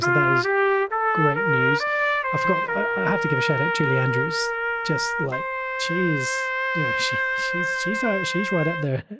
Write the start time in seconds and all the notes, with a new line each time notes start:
0.01 F4
0.43 G4
0.90 A4
1.35 A#4
1.79 D5
2.23 C5
2.67 A#4
5.31 C5